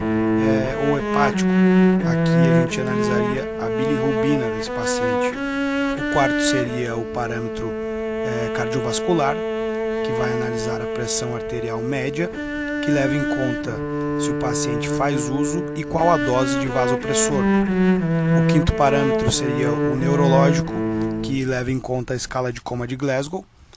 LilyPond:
\new Staff \with { instrumentName = "cello" } { \time 4/4 \tempo 4 = 90 a,4 a8 gis8 fis4 e4 | gis4 a2 b4 | cis'4 d'4 a2~ | a1~ |
a2~ a8 d'4.~ | d'8 d2.~ d8 | d'8 cis'8 b8 a8 g8 fis8 e4 | a4 d4 e4 a,4 | }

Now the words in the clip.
é, ou hepático. Aqui a gente analisaria a bilirrubina desse paciente. O quarto seria o parâmetro é, cardiovascular, que vai analisar a pressão arterial média, que leva em conta se o paciente faz uso e qual a dose de vasopressor. O quinto parâmetro seria o neurológico, que leva em conta a escala de coma de Glasgow.